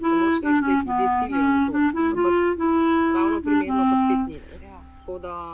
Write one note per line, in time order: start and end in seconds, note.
0.00 0.41 E4
0.41 0.60 D4
0.60 0.82 C#4
0.84 1.28 B3
1.28 1.70 C#4
1.70 1.92 D4
1.92 2.13 E4
2.13 2.56 F4
2.56 3.42 E4
3.42 3.64 D4
3.64 4.29 C4